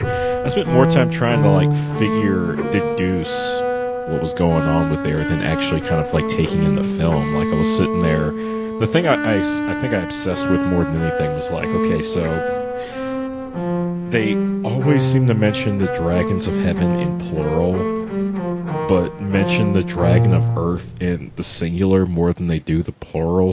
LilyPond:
\new Staff \with { instrumentName = "double bass" } { \time 4/4 \tempo 4 = 93 b4 e4 d4 a4 | ais4 b2 cis'4 | d'8 cis'8 b8 a8 g4 a4~ | a2 d'2 |
cis'4 b4 a4 b4 | c'4 f4 g4 c4 | c'8 b8 a8 g8 f4 ais8 a8 | g8 f8 dis4 f4 ais,4 | }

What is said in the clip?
I spent more time trying to like figure, deduce what was going on with there than actually kind of like taking in the film. Like I was sitting there. The thing I, I, I think I obsessed with more than anything was like, okay, so they always seem to mention the dragons of heaven in plural, but mention the dragon of earth in the singular more than they do the plural.